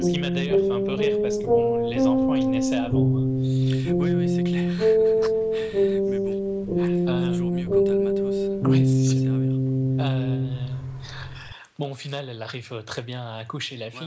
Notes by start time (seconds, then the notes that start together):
0.00 F3
0.48 G3
0.96 G#3
1.46 A#3
1.94 C4
2.91 C3
3.85 F3
4.79 A3
5.72 G3
6.70 F3
7.69 G3
8.61 C3